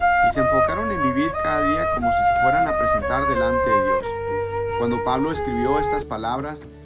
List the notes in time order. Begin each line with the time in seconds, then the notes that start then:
0.00 F5
0.34 D#5
0.67 C#5
1.33 D#5
2.01 F5
2.66 D#5
3.01 C#5
3.34 C5
4.01 A#4
5.33 G#4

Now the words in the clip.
y se enfocaron en vivir cada día como si se fueran a presentar delante de Dios. Cuando Pablo escribió estas palabras,